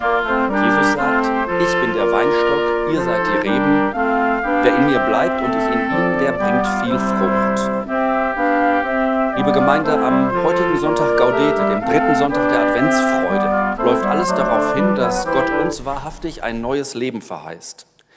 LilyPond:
<<
  \new Staff \with { instrumentName = "flute" } { \time 4/4 \tempo 4 = 122 d''8 c''8 ais'4 c''2 | d''2 c''4 ais'4 | f''2 e''2 | d''2 c''2 |
e''4 f''4 e''4 d''4 | c''2 d''4 e''4 | f''4 d''4 e''4 d''4 | c''2 b'4 c''8 b'8 | }
  \new Staff \with { instrumentName = "oboe" } { \time 4/4 f'4 g'4 f'8 g'8 a'4 | ais'2 a'4 g'4 | f'4 g'2 a'4~ | a'4 g'8 f'8 e'2 |
g'2.~ g'8 f'8 | e'4 a'4 ais'2 | a'4 g'2~ g'8 f'8 | e'4 d'4. e'16 fis'16 g'4 | }
  \new Staff \with { instrumentName = "clarinet" } { \time 4/4 ais8 c'8 d'4 c'4 f'4~ | f'2~ f'8 dis'8 d'4 | c'4 d'4 c'2~ | c'4 b4 g2 |
c'4 d'4 c'4 b4 | c'4 f'2 g'4 | c'4 d'4 c'4 b4 | c'8 b8 a4 g8 b8 e'4 | }
  \new Staff \with { instrumentName = "bassoon" } { \time 4/4 ais8 a8 g4 a4 f4 | ais2 f4 g4 | a4 b4 c'4 a4 | f4 g4 c2 |
c'4 b4 c'4 g4 | a8 g8 f4 ais4 a8 g8 | a4 b4 c'4 g4 | a8 g8 fis8 d8 g8 fis8 e8 d8 | }
>>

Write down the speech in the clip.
Jesus sagt, ich bin der Weinstock, ihr seid die Reben, wer in mir bleibt und ich in ihm, der bringt viel Frucht. Liebe Gemeinde, am heutigen Sonntag Gaudete, dem dritten Sonntag der Adventsfreude, läuft alles darauf hin, dass Gott uns wahrhaftig ein neues Leben verheißt.